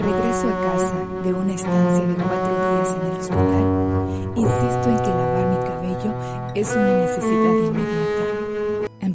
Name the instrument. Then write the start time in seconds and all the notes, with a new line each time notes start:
double bass
0.00 F#3
1.65 F3
2.22 F#3
3.33 F#2
4.45 B2
6.67 B3
7.21 A3
7.76 G#3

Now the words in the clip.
regreso a casa de una estancia de cuatro días en el hospital, insisto en que lavar mi cabello es una necesidad inmediata. En